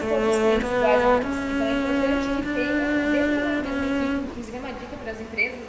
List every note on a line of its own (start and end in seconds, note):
0.00 0.61 A3
0.61 1.22 B3
1.22 2.43 C#4
2.43 3.64 D4
3.64 4.24 C#4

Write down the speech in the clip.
todos os clientes iguais a nós. Então, é importante que tenha, dentro de uma mesma equipe, inclusive é uma dica para as empresas,